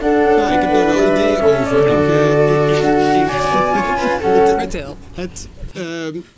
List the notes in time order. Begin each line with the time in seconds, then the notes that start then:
0.00 D4 A4 F#5
0.24 C#4
0.49 B3 B4
0.69 A3
0.94 G3 E5
1.39 A3 C#4 A4
1.65 D5
1.88 D3 F#4
2.80 D4 F#5
3.27 C#4 D5 G#5
3.51 B3
3.72 C#4 F4 C#5
3.96 B4
4.19 F#3 C#4 A4 F#5